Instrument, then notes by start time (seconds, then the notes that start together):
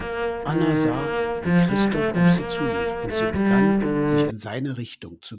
cello
0.00 A#3
0.47 D#3
0.94 A#3
1.45 F3
1.68 G3
1.93 A3
2.14 F3
2.37 A#3
3.09 A3
3.34 G3
3.83 D3